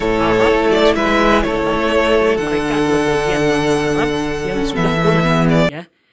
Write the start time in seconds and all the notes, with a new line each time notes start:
0.00 A2 E4 A4 C#5
0.49 A3
0.70 D5
0.95 G#3 B4 E5
1.42 A3 A4 C#5
2.36 D3 D4 F#5
4.53 C#4
4.74 E3 B3 E5
5.02 A3
5.23 B3 G#4
5.49 D5